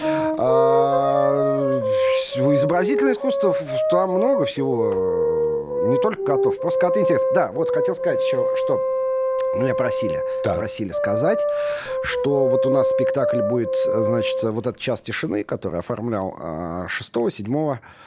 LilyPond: \new Staff \with { instrumentName = "horn" } { \time 4/4 \tempo 4 = 132 dis'4 ais'4 c''16 dis''16 d''8 dis''8 cis''8 | c''4 cis''4 gis'4 cis''4 | dis''4 cis''4 ais'2~ | ais'8 b'4 g'4 c''4.~ |
c''8 b'4 c''2~ c''8~ | c''1 | d''2 c''8 b'8 c''4~ | c''4 d''4 c''2 | }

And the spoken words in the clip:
А, изобразительное искусства там много всего, не только котов, просто коты интересны. Да, вот хотел сказать еще, что меня просили, так. просили сказать, что вот у нас спектакль будет, значит, вот этот час тишины, который оформлял 6-7 а,